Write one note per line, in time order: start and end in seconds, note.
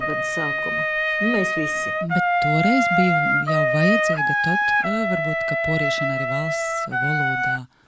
0.00 2.07 D#5
2.09 3.46 F5
3.46 4.15 D#5
4.16 4.83 G#5
4.83 6.90 E5
6.91 7.59 F#5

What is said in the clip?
gada sākuma. Nu, mēs visi. Bet toreiz bija jau vajadzīga tad, eh, varbūt, ka porīšana arī valsts valodā